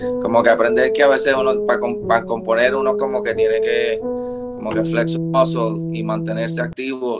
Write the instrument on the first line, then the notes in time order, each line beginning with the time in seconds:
tuba
0.00 B3
0.64 A3
1.35 G#3
2.02 F#3
2.63 G#3
3.35 A3
4.01 B3
4.69 E3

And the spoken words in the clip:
Como que aprender que a veces uno, para componer, uno como que tiene que, como que flex muscle y mantenerse activo.